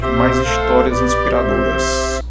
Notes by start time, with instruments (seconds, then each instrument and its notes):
0.00 bassoon C4, clarinet G4, oboe C5, flute E5
0.43 bassoon A3, clarinet A4, flute F5
0.89 bassoon B3, clarinet G4, oboe D5, flute D5
1.32 bassoon C4, oboe C5, flute E5